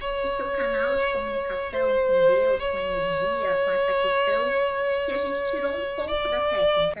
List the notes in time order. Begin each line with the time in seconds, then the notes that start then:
0.00 C#5
1.72 C5
2.59 C#5
6.07 D5